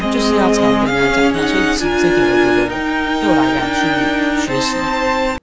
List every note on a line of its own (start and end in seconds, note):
0.00 0.88 G#3
0.00 0.89 C4
0.00 1.79 G#4
0.00 0.86 D#5
0.86 1.77 C#4
0.86 1.34 C#4
0.86 1.30 F5
1.34 1.79 D#4
1.34 1.79 F#5
1.78 2.68 D4
1.78 2.67 F4
1.78 4.46 A#4
1.78 2.69 G#5
2.67 5.36 D#4
2.67 3.57 D#4
2.67 4.48 G5
3.59 4.47 D4
4.46 5.37 C4
4.46 5.36 C5
4.46 5.37 A5